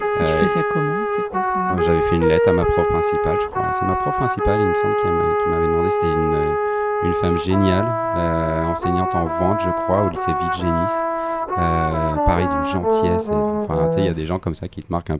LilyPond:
\new Staff \with { instrumentName = "trombone" } { \time 4/4 \tempo 4 = 136 gis'2. fis'4 | gis'4 ais'4 gis'2 | fis'2 gis'2~ | gis'1~ |
gis'4 e'2. | fis'4 e'2 fis'4 | e'2 fis'4 e'8 d'8 | cis'4 a4 gis4 e4 | }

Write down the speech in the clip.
Tu Euh, fais ça comment? C'est quoi ça? euh, J'avais fait une lettre à ma prof principale, je crois. C'est ma prof principale, il me semble, qui, m'a- qui m'avait demandé. C'était une, euh, une femme géniale, euh, enseignante en vente, je crois, au lycée Vigénis. Euh, pareil, d'une gentillesse. et- enfin, tu sais, il y a des gens comme ça qui te marquent un